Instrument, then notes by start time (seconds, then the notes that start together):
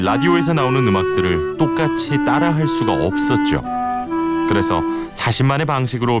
clarinet
0.00 C#4
0.54 F#4
1.55 E4
2.05 D4
2.57 E4
3.07 D4
3.60 B3
4.06 E4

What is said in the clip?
라디오에서 나오는 음악들을 똑같이 따라할 수가 없었죠. 그래서 자신만의 방식으로